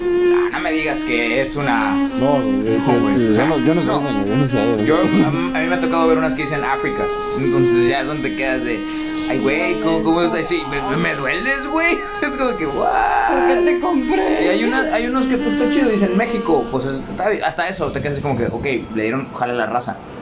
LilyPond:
\new Staff \with { instrumentName = "viola" } { \time 4/4 \tempo 4 = 113 f'4 dis'2 cis'4 | c'4 cis'4 dis'4. cis'8 | c'8 cis'8 dis'4 c'2 | gis'2 f'4 dis'4~ |
dis'2. gis'4~ | gis'1~ | gis'4 f'4 dis'2~ | dis'8 c'8 d'4 ais2 | }